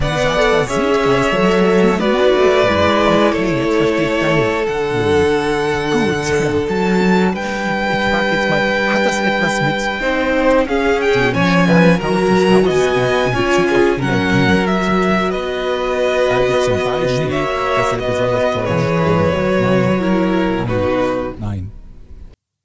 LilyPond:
<<
  \new Staff \with { instrumentName = "violin" } { \time 4/4 \tempo 4 = 90 fis''4 e''2 d''4~ | d''4 cis''2 fis''4~ | fis''2 a''4 g''4~ | g''1 |
f''8 g''8 gis''4 ais''4 gis''4~ | gis''4 fis''4 e''4 dis''4~ | dis''2 e''4 dis''4 | cis''2. b'4 | }
  \new Staff \with { instrumentName = "violin" } { \time 4/4 d''4 cis''2 b'4~ | b'4 a'2.~ | a'2. b'4~ | b'2. c''4 |
gis'4 cis''8 b'8 ais'4 dis''4 | cis''8 gis'8 ais'2 b'4~ | b'2 cis''4 b'4~ | b'2 ais'4 fis'4 | }
  \new Staff \with { instrumentName = "viola" } { \time 4/4 b'8 a'8 gis'4 a'4 fis'4 | e'2. d'4~ | d'1~ | d'2. dis'4 |
cis'2 fis'2 | f'4 cis'4 fis'2~ | fis'1 | gis'4 fis'4 e'4 dis'4 | }
  \new Staff \with { instrumentName = "cello" } { \time 4/4 b4 cis'4 fis4 b8 a8 | gis4 a2 d4~ | d2 fis4 g4~ | g2. c'4 |
cis'4 f4 fis4 b4 | cis'4 fis2 b4~ | b2 ais4 b4 | e4 fis2 b,4 | }
>>